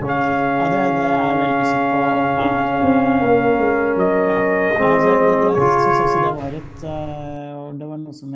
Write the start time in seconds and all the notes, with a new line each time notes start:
0.00 C#3 C#4 G#4
0.07 F5
2.41 C#4
2.82 C4
3.19 A#3 A#4
3.58 G#3
3.96 F#3 D#5
4.76 G#3 C4 G#4
5.53 C#3 F4 C#5